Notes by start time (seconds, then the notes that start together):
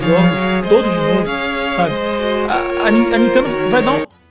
0.00 F3 G#4 C#5 F5
0.32 F#3
0.62 G#3 C5 D#5
1.25 C#4 C#5 F5
1.84 G#3 C5 D#5
2.19 F#4
2.50 A#3 F4 A#4 C#5
3.11 C5
3.44 D#3 F#4 C#5
3.79 D#4